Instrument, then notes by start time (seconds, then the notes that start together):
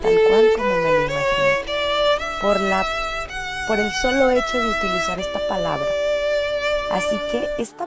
violin
0.03 A4
0.57 B4
1.08 C#5
1.67 D5
2.18 E5
3.29 F#5
4.35 E5
5.18 D5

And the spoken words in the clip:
tal cual como me lo imaginé. Por, la, por el solo hecho de utilizar esta palabra. Así que esta